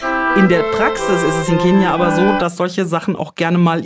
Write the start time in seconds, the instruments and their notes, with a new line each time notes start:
0.00 bassoon C4, clarinet E4, oboe G4, flute E5
0.26 bassoon B3
0.48 bassoon A3, clarinet A4, oboe C5
0.95 bassoon E3, clarinet G4, flute G5
1.45 bassoon F3, clarinet F4, flute A5
1.71 clarinet E4
1.95 bassoon G3, clarinet D4, oboe B4, flute G5